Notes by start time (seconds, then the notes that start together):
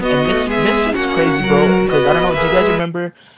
0.00 B3 F#4 D#5
0.27 A3
0.46 G#3 G#4 E5
0.93 A#3 C#4 F#4 F#5
1.39 F#3 F#4 A#4
1.88 B3 B4 D#5
2.33 A#3 G#4 E5
2.59 G#3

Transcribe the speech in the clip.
And Mis- Mischief's crazy, bro. Because I don't know. Do you guys remember?